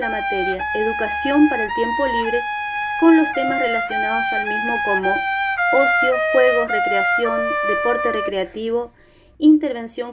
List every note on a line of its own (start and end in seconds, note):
0.00 0.56 G5
0.58 1.68 G#5
1.68 2.24 A#5
2.24 3.34 G#5
3.34 3.89 F5
3.90 4.44 G5
4.44 5.00 G#5
5.02 5.57 G5
5.57 6.11 F5
6.11 6.67 D#5
6.68 7.23 F5
7.23 8.35 D5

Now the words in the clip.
la materia, educación para el tiempo libre, con los temas relacionados al mismo como ocio, juegos, recreación, deporte recreativo, intervención